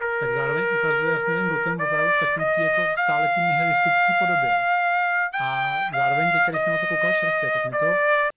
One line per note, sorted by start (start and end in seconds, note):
0.00 1.78 A#4
1.78 2.38 D5
2.38 2.96 D#5
2.96 5.32 F5
5.32 5.91 G5
5.92 6.52 F5
6.52 7.71 D#5
7.71 8.30 D5